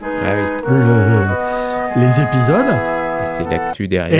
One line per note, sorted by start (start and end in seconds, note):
0.00 0.61 G#3
0.00 0.63 D#4
0.00 0.63 G#4
0.00 0.64 B4
0.61 1.23 A#3
0.61 1.26 C#4
0.61 1.88 F#4
0.61 1.25 C#5
1.25 1.89 B3
1.25 3.73 B3
1.25 2.50 D#5
1.88 2.51 G#3
1.88 3.44 G#4
2.50 3.73 E3
2.50 3.44 E5
3.44 3.73 A4
3.44 3.73 F#5